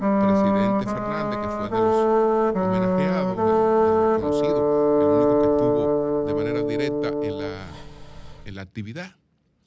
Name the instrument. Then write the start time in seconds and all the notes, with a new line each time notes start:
bassoon
0.00 G3
0.85 G#3
1.70 A3
2.53 F#3
3.36 A3
4.20 D3